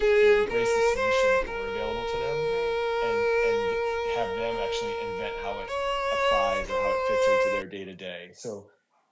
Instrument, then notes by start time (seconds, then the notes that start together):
violin
0.00 G#4
0.49 A#4
0.96 C5
1.46 A#4
5.68 C#5
6.68 C5